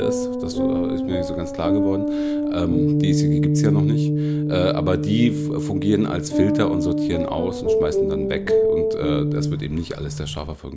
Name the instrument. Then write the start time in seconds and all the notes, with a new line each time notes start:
tuba
0.00 B3
0.56 C4
1.10 C#4
1.62 D4
2.70 D3
6.30 D4
7.12 C#4
7.36 B3
7.64 A3
7.91 G3
8.46 A3
9.00 D3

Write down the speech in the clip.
ist. Das äh, ist mir nicht so ganz klar geworden. Ähm, die, die gibt es ja noch nicht. Äh, aber die fungieren als Filter und sortieren aus und schmeißen dann weg. Und äh, das wird eben nicht alles der Strafverfolgung